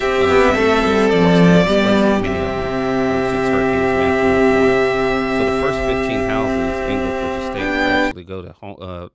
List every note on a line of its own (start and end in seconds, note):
0.00 0.28 C4
0.00 1.67 C4
0.00 0.53 G4
0.00 1.09 E5
0.28 0.55 B3
0.53 0.83 A3
0.53 1.66 A4
0.85 1.12 G3
1.09 1.67 F3
1.09 2.22 D5
1.66 2.23 G3
1.66 2.23 B3
1.66 8.11 G4
2.23 6.44 C3
2.23 7.56 C4
2.23 7.57 E5
6.46 7.56 C4
7.56 8.11 B3
7.56 8.11 D4
7.56 8.11 G5